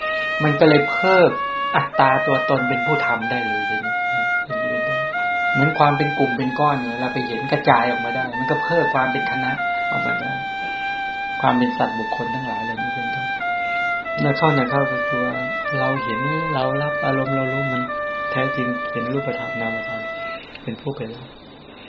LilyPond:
\new Staff \with { instrumentName = "trumpet" } { \time 4/4 \tempo 4 = 94 dis''4 f''4 cis''4 dis''4 | f''4 g''4 f''4 dis''4 | f''4 g''4 gis''2 | g''4 a''4 g''4 f''4 |
g''2 a''2 | g''4 f''4 e''4 d''4 | e''8 d''8 c''4 d''4 e''4 | d''2 e''2 | }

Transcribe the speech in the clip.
มันก็เลยเพิ่มอัตราตัวตนเป็นผู้ทำได้เลยเลยอย่างนี้เป็นต้นเหมือนความเป็นกลุ่มเป็นก้อนเราไปเห็นกระจายออกมาได้ มันก็เพิ่มความเป็นคณะออกมาได้ความเป็นสัตว์บุคคลทั้งหลายเล่านี้เป็นต้นแล้วเข้าในเข้าก็คือว่าเราเห็นเรารับอารมณ์เรารู้มันแท้จริงเห็นรูปธรรมนามธรรมเป็นผู้เป็นแล้ว